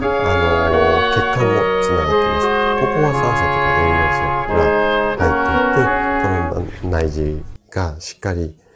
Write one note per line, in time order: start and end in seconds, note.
0.00 0.70 C#4
0.00 0.69 G#4
0.00 2.07 C#5
0.00 0.70 F5
0.69 1.39 A#3
0.69 1.38 F#4
0.69 1.38 F#5
1.38 2.08 F#3
1.38 2.07 A#4
1.38 2.75 D#5
2.07 3.08 G#3
2.07 2.41 G#4
2.07 3.12 C5
2.41 3.10 F#4
2.75 4.48 C#5
3.08 4.46 C#3
3.08 4.47 F4
3.08 5.17 G#4
4.47 5.16 G#3
4.47 5.16 D#4
4.47 5.18 C5
5.17 5.52 A#3
5.17 6.56 C#4
5.17 6.55 F#4
5.17 5.84 A#4
5.52 5.86 B3
5.84 6.55 C#4
5.84 6.53 G#4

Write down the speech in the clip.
あの血管もつながっています。ここは酸素とか栄養素が入っていて、この内耳がしっかり、